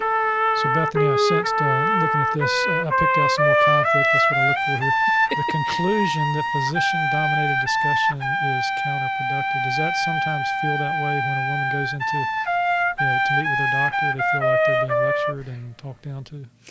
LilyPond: \new Staff \with { instrumentName = "trumpet" } { \time 4/4 \tempo 4 = 125 a'2 gis'4 a'4~ | a'4 b'4 c''4 d''4 | e''4 f''8 g''8 a''4 ais''4~ | ais''2 g''2 |
a''4 g''2.~ | g''1~ | g''4 a''4 f''4 g''4 | gis''4 g''8 f''8 dis''4 d''4 | }